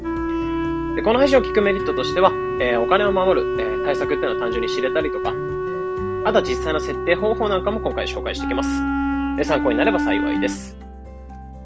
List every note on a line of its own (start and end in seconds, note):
0.00 1.11 E4
1.14 8.36 F#4
8.36 9.44 C#4
9.44 10.55 D4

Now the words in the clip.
でこの配信を聞くメリットとしては、えーお金を守る、え対策っていうのは単純に知れたりとか、あとは実際の設定方法なんかも今回紹介していきます。で参考になれば幸いです。